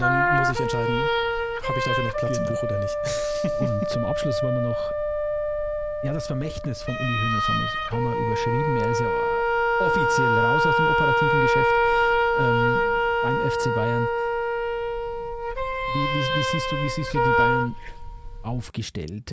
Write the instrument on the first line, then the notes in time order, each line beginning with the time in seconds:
oboe
0.00 F4
0.55 A#4
1.63 C5
2.13 D5
6.86 D#5
7.91 A#4
15.56 C5
17.14 A#4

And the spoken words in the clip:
dann muss ich entscheiden, habe ich dafür noch Platz genau. im Buch oder nicht. Und zum Abschluss wollen wir noch, ja, das Vermächtnis von Uli Hoeneß haben wir, haben wir überschrieben. Er ist ja offiziell raus aus dem operativen Geschäft ähm, beim FC Bayern. Wie, wie, wie, siehst du, wie siehst du die Bayern aufgestellt?